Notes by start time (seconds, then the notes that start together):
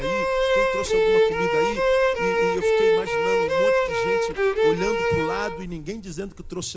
0.00 C5
0.88 A4
1.31 A#4
1.75 C5
2.14 A#4
2.60 A4
3.05 A#4
3.48 C5
3.88 A#4
4.36 G4
4.56 A4
4.77 A#4